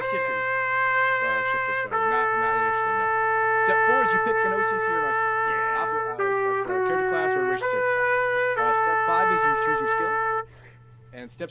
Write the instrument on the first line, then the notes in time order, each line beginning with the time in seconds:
trumpet
0.00 C5
1.91 A4
6.18 G4
6.68 F#4
7.61 B4
8.56 A4